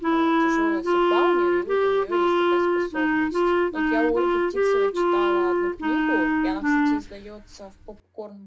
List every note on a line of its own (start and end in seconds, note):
0.00 0.82 E4
0.82 1.64 F4
1.66 2.07 G4
2.08 2.90 F4
2.90 3.31 D#4
3.31 3.71 F4
3.71 4.12 D#4
4.12 4.52 F4
4.52 4.92 G4
4.92 5.74 F4
5.79 6.59 D#4
6.59 7.00 D4